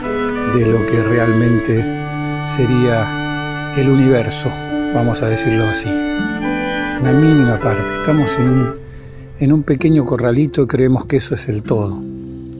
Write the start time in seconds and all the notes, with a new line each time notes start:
0.00 G#3 B3 B4 E5
0.34 D5
0.59 A3 E4 A4 C#5
1.75 D3 D4 F#5
4.68 D4
5.25 C#4 E4 G5
5.83 D4 F#5
6.40 B3 B4 G5
7.02 A3 F#4 F#5
7.59 G3 B4 E5
8.16 A3 C#4 A4
8.46 G4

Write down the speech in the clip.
de lo que realmente sería el universo, vamos a decirlo así. Una mínima parte. Estamos en, un pequeño corralito y creemos que eso es el todo.